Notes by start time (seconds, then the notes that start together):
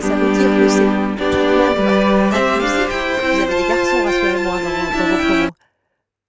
0.00 G3 B3 D4 G4
1.17 B3 D4 G4 D5
1.74 G3 G4 B4
2.31 C4 C5 E5
2.59 D4 F5
2.89 E4 G5
3.20 C4 E4
3.47 F4 A5
4.06 G5
4.36 A5
4.63 E4
4.91 D4 E4 E5
5.17 C#4 G5